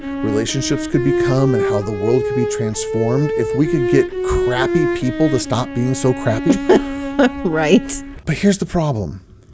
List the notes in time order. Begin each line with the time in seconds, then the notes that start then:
0.00 C#4
0.48 D#4
0.92 F4
1.36 G4
1.81 G#4
2.74 A4
3.63 F4
4.11 F#4
4.55 F4
5.01 D#4
5.43 C#4